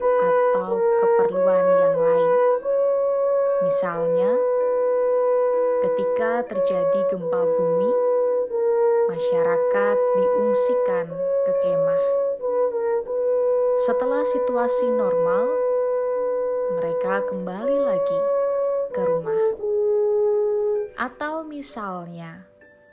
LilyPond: \new Staff \with { instrumentName = "horn" } { \time 4/4 \tempo 4 = 92 b'4 ais'4 cis''4 b'4 | cis''2 b'2~ | b'2 cis''4 b'4~ | b'4 ais'4 b'2~ |
b'4 cis''2 b'8 ais'8 | b'1~ | b'2. cis''4~ | cis''4 b'8 a'8 gis'2 | }